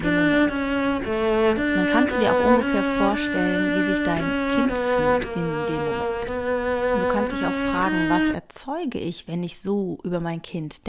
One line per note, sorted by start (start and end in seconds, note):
0.03 0.49 D4
0.49 1.01 C#4
1.05 1.56 A3
1.56 2.08 D4
2.10 2.61 B3
2.61 3.12 C#4
3.12 4.16 D4
4.19 4.68 C#4
4.68 5.21 B3
5.23 6.26 A#3
6.26 7.30 B3
7.30 7.82 C#4
7.82 8.34 D#4